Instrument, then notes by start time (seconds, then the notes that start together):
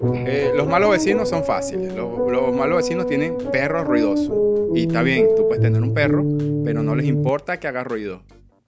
tuba
0.01 B2
0.41 B3
0.66 C#4
0.84 D#4
1.09 B3
1.30 C#4
1.71 F#3
2.15 B3
3.44 C#4
3.85 D4
4.29 G#3
4.67 E3
5.15 A3
5.56 A2
6.02 D3